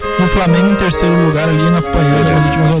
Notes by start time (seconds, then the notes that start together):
0.00 G#3 G#4 C5 D#5
0.45 G3 A#4
0.69 C5
0.90 D#3 G#4 C#5
1.14 G4
1.34 G#3 G#4 C5
1.81 C#4 C#5 F5
2.28 E4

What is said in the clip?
E o Flamengo em terceiro lugar ali, apanhando Beleza, nas últimas então.